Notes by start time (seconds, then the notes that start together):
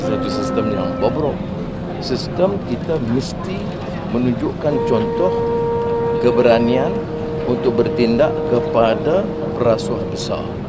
0.00 C4
1.18 F3
4.69 A#3
7.06 D#3